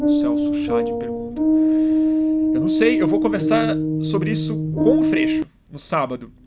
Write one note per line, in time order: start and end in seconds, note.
0.00 0.68 D4
0.68 1.36 A#3
1.36 3.36 D#4
3.36 4.72 D#3
4.76 5.42 D#4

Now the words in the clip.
O Celso Chad pergunta. Eu não sei, eu vou conversar sobre isso com o Freixo no sábado.